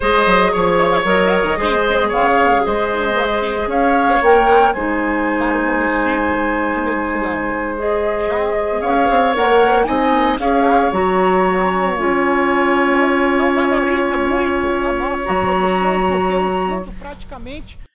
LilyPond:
<<
  \new Staff \with { instrumentName = "flute" } { \time 4/4 \tempo 4 = 114 dis''4 cis''4 dis''2 | f''4 dis''2 f''4 | g''4 gis''2.~ | gis''2~ gis''8. dis''4~ dis''16~ |
dis''8. f''4 fis''4 gis''4 f''16~ | f''8. ais''2 gis''4~ gis''16~ | gis''1~ | gis''4 ais''2. | }
  \new Staff \with { instrumentName = "oboe" } { \time 4/4 c''4 cis''2 c''4 | cis''4 c''2 cis''4~ | cis''4 c''2.~ | c''1~ |
c''8. cis''2 dis''4 cis''16~ | cis''1~ | cis''1~ | cis''1 | }
  \new Staff \with { instrumentName = "clarinet" } { \time 4/4 gis'2 ais'4 gis'4~ | gis'1 | ais'4 dis'2.~ | dis'2~ dis'8. gis'4~ gis'16~ |
gis'4.~ gis'16 ais'4 dis'4 gis'16~ | gis'8. fis'2 f'4~ f'16~ | f'1~ | f'4 fis'2. | }
  \new Staff \with { instrumentName = "bassoon" } { \time 4/4 gis8 fis8 f4 fis8. dis16 gis4 | cis4 gis2 cis'4 | ais4 gis2.~ | gis1~ |
gis8. cis'8 c'8 ais4 c'4 cis'16~ | cis'8. fis2 cis'4~ cis'16~ | cis'1~ | cis'4 fis2. | }
>>